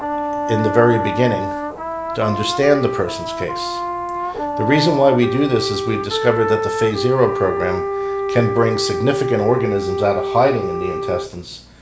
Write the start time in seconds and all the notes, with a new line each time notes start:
0.00 D4
1.77 E4
2.20 F4
2.62 G4
3.04 E4
3.47 F4
4.37 D4
5.21 G4
6.09 A4
6.92 G4